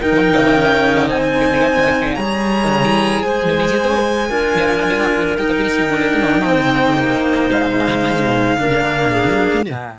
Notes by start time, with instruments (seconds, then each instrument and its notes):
0.00 cello D#4, clarinet A#4, violin G5
0.56 cello C#4
1.06 cello C4, clarinet C5, violin G#5
2.15 cello G3 G#4, clarinet C#5, violin A#5
3.22 cello G#3, clarinet C5, violin G#5
4.29 cello D4 F4, clarinet A#4
5.37 cello D#4, violin G5
5.89 cello D4
6.42 cello C4, clarinet C5
6.97 cello A#3
7.50 cello G#3, violin F5
8.57 cello A#3 D4, clarinet A#4
9.11 clarinet G#4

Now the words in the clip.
Bukan nggak Eh, banget dalam negatif ya kayak eh. di Indonesia tuh jarang ada yang ngelakuin itu tapi di si bule itu normal di sana tuh gitu. Jarang mandi. apa ya jarang mandi mungkin ya Nah.